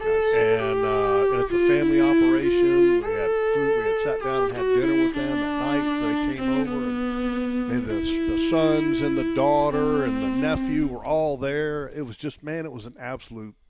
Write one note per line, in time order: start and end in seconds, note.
0.00 0.58 A4
0.58 1.49 G4
1.50 1.80 F4
1.80 2.40 E4
2.42 3.02 F4
3.02 4.20 A4
4.20 4.51 G4
4.56 4.82 F#4
4.82 5.12 E4
5.13 6.34 D4
6.37 6.65 C4
6.65 7.86 B3
7.89 9.69 E4
9.69 10.90 C4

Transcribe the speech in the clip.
Nice. And uh, and it's a family operation. We had food. We had sat down and had dinner with them at night. They came over and. Man, the the sons and the daughter and the nephew were all there. It was just man, it was an absolute